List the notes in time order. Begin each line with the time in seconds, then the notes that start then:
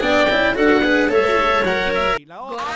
0.00 B3 D4 D5 G5
0.29 C#4 E4
0.54 D4 F#4 A4 F#5
0.83 G#4 B4
1.09 A3 A4 C#5 E5
1.63 F#3 A#4 F#5
1.94 E5